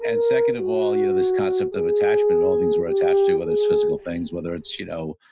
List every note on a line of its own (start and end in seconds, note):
0.00 0.57 A#4
0.57 1.72 F#4
1.72 2.86 G#4
2.86 3.42 G4
3.42 4.00 G#4